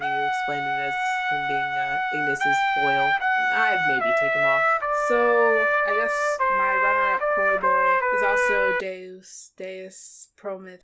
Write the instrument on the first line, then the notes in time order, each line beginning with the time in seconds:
trumpet
0.00 F#5
2.39 G5
3.20 F#5
4.00 E5
4.81 D5
6.39 C5
7.20 D5
7.62 C5
8.01 B4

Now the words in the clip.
you explained it as him being uh, Ignis's foil. I'd maybe take him off. So I guess my runner-up Croy boy is also Deus Deus Prometh.